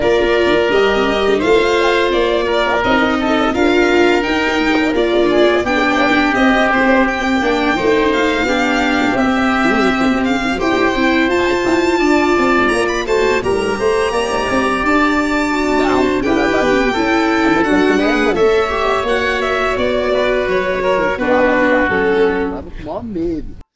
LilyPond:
<<
  \new Staff \with { instrumentName = "violin" } { \time 4/4 \tempo 4 = 85 d''4 dis''4 f''4 d''4 | dis''4 f''4 g''4 d''4 | g''4 dis''8 c''8 g''4. f''8~ | f''4 e''4. f''8 g''4 |
a''2 ais''16 b''16 a''8 ais''4~ | ais''4 a''2 g''4~ | g''4 fis''4 e''4 fis''8 e''8 | d''4 cis''4 b'4 a'4 | }
  \new Staff \with { instrumentName = "oboe" } { \time 4/4 ais'2 c''4. ais'8~ | ais'8 a'8 ais'2~ ais'8 gis'8 | g'2. c''4 | g'2. c''4~ |
c''4 d''4. c''8 ais'8 c''8 | d''2~ d''8 c''8 b'4 | a'4. b'8 cis''2~ | cis''8 b'4 ais'8 fis'2 | }
  \new Staff \with { instrumentName = "viola" } { \time 4/4 f'4 g'4 f'2 | dis'4 f'4 dis'4 f'4 | d'4 c'4. d'8 dis'4 | d'4 c'2 g'8 e'8 |
f'2~ f'8 fis'8 g'4~ | g'2 fis'4 g'4 | e'4 fis'8 gis'8 a'8 g'8 fis'4~ | fis'2 d'4 cis'4 | }
  \new Staff \with { instrumentName = "tuba" } { \time 4/4 ais4 g4 a4 ais4 | c'4 d'4 dis'4 ais4 | b4 c'4. ais8 a4 | b4 c'2 e'8 c'8 |
f'8 e'8 d'8 c'8 ais8 a8 g8 a8 | ais8 c'8 d'2 e'8 b8 | cis'4 d'4 a4 ais4 | b4 fis4 b4 fis4 | }
>>